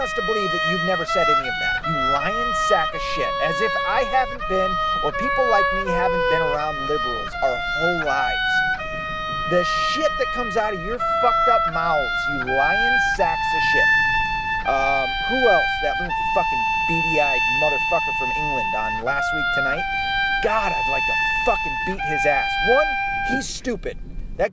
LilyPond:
\new Staff \with { instrumentName = "oboe" } { \time 4/4 \tempo 4 = 82 dis''4. e''8 fis''8 e''8 dis''4 | cis''2 dis''4 cis''4 | b'4 dis''4 f''4 fis''4 | dis''2. e''4 |
f''4 g''4 a''2 | g''2 a''2~ | a''2 f''4 g''4 | a''2 g''2 | }